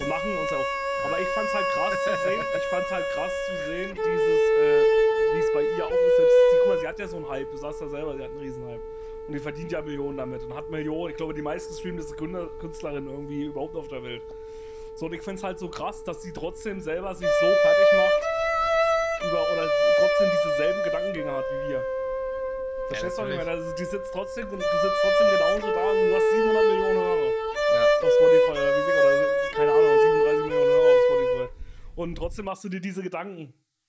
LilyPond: \new Staff \with { instrumentName = "violin" } { \time 4/4 \tempo 4 = 61 cis''1 | a'2 b'4 a'4~ | a'1~ | a'1~ |
a'4. d''4 e''4 d''8~ | d''4. c''2~ c''8~ | c''4 d''4 a'2 | d''8 b'8 cis''4 a'4 b'4 | }